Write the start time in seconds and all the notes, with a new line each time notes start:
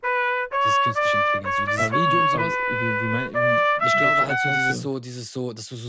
0.02 B4
0.51 C#5
0.94 D5
1.44 C#5
1.66 D5
1.77 E5
1.91 C#5
2.37 B4
3.33 D5
3.80 E5
4.28 F#5